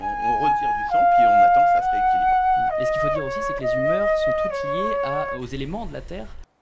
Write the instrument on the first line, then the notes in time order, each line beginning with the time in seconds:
flute
0.00 G#5
0.90 F5
1.79 F#5
2.70 D#5
3.14 C#5
3.60 D#5
4.50 C#5